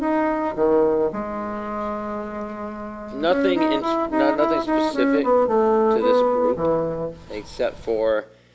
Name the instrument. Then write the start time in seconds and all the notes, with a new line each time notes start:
bassoon
0.00 D#4
0.56 D#3
1.12 G#3
3.28 C#4
3.54 D#4
3.81 E4
4.11 D#4
4.37 E4
4.66 D#4
4.93 C#4
5.23 B3
5.47 A3
5.99 B3
6.56 E3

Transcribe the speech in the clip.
or triggered you wanted to share? Nothing in not nothing specific to this group, except for